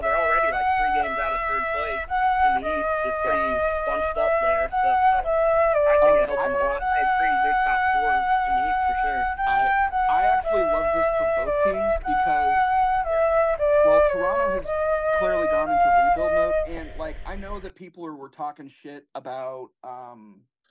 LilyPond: \new Staff \with { instrumentName = "flute" } { \time 4/4 \tempo 4 = 115 e''4 fis''4 e''2 | fis''4 dis''2. | e''4 fis''4 e''4 d''4 | cis''4 fis''2.~ |
fis''2 g''4 fis''4 | e''2 d''8 e''8 fis''4~ | fis''4 e''4 d''4 cis''4 | dis''2 f''4 dis''4 | }